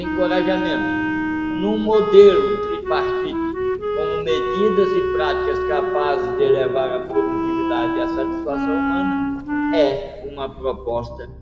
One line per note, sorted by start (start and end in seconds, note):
0.00 1.89 D#4
1.90 2.82 G#4
2.82 3.29 F#4
3.29 3.52 E4
3.52 3.76 F#4
3.78 4.25 G#4
4.25 7.08 F#4
7.10 8.47 E4
8.47 9.42 C#4
9.43 9.91 D4